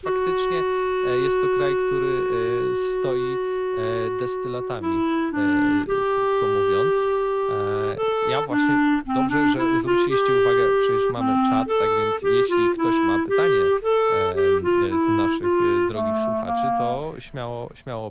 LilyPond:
\new Staff \with { instrumentName = "clarinet" } { \time 4/4 \tempo 4 = 113 fis'1~ | fis'1~ | fis'4 e'4 d'4 g'4~ | g'2. a'4 |
d'4 c'8 d'8 e'8 f'8 g'4~ | g'4 c'4 a'4 g'8 f'8 | e'4 g'4 a'4 g'8 f'8 | e'4 f'4 a4 ais4 | }